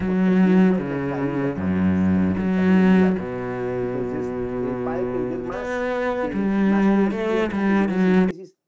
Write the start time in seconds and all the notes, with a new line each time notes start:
0.00 F#3
0.78 C#3
1.56 F#2
2.37 F#3
3.18 B2
5.52 B3
6.33 G3
7.11 A3
7.52 G3
7.88 F#3